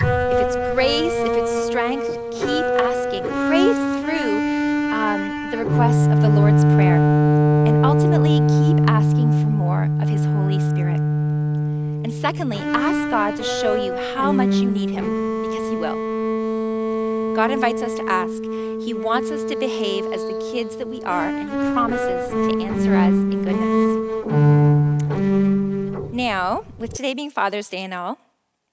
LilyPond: \new Staff \with { instrumentName = "double bass" } { \time 4/4 \tempo 4 = 74 b4 ais2 b4 | cis'4 d'2 d4~ | d1~ | d2.~ d8 d'8~ |
d'8 b4 g4 a4.~ | a1~ | a2 d'8 cis'8 b8 a8 | g4 a4 d4 g4 | }